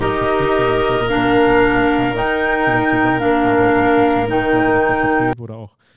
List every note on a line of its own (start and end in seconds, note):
0.00 1.05 D#4
0.00 1.04 G4
0.00 5.33 A#4
0.00 1.08 D#5
1.06 2.13 A#3
1.06 2.15 D4
1.06 2.16 F5
2.13 3.20 D#4
2.13 3.19 D#4
2.13 3.19 G5
3.19 4.28 A#3
3.19 4.26 D4
3.19 4.26 F5
4.28 5.33 D#3
4.28 5.33 D#4
4.28 5.33 G5